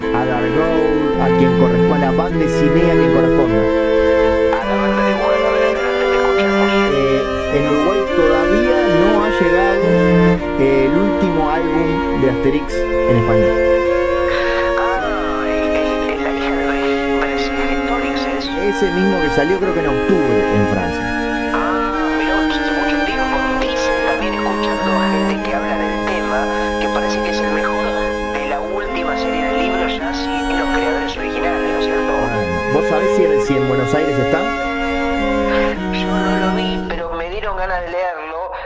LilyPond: <<
  \new Staff \with { instrumentName = "violin" } { \time 4/4 \tempo 4 = 52 a'2 b'4 c''4 | d''4 f''4 dis''4 d''4 | c''4 ais'2 c''4 | cis''4 dis''4 f''2 |
g''4 gis''2 g''4~ | g''8 gis''8 ais''4 gis''2~ | gis''4 f''4 fis''4 gis''4~ | gis''4 f''2 fis''4 | }
  \new Staff \with { instrumentName = "violin" } { \time 4/4 e'4 a'4 gis'4 a'4 | b'8 c''8 d''4. c''4 ais'8~ | ais'8 a'8 f'2 c''4~ | c''8 ais'8 gis'2. |
ais'4 gis'4 ais'2 | c''4 cis''4 c''2~ | c''2 ais'4 gis'4 | c''4 cis''4. c''8 ais'4 | }
  \new Staff \with { instrumentName = "viola" } { \time 4/4 c'2 e'2 | g'2~ g'8 a'16 g'16 f'4~ | f'8 dis'8 d'4 cis'4 f'4~ | f'4 dis'4 cis'2~ |
cis'4 dis'4 ais4 dis'4~ | dis'1~ | dis'4 c'4 cis'4 dis'4 | gis'2 cis'4 dis'4 | }
  \new Staff \with { instrumentName = "cello" } { \time 4/4 a4 f4 e4 a4 | g8 a8 b8 g8 c'4 d'8 dis'8 | f'8 f8 ais2 a4 | ais4 c'4 cis'4 c'4 |
ais4 c'4 d'4 dis'8 d'8 | c'8 ais8 gis8 g8 gis2~ | gis4 a4 ais4 c'4 | gis4 cis'4 ais8 gis8 fis4 | }
>>